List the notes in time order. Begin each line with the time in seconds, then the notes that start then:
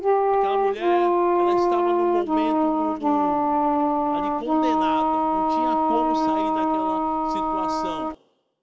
0.00 G4
0.76 F4
2.24 D#4
2.98 D4
4.42 D#4